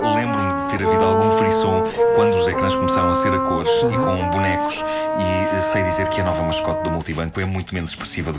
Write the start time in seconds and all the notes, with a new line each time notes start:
0.00 D4
0.24 C#4
0.80 A3
1.95 A#3
2.53 C4
3.62 A#3
3.90 C4
4.19 D4
4.76 D#4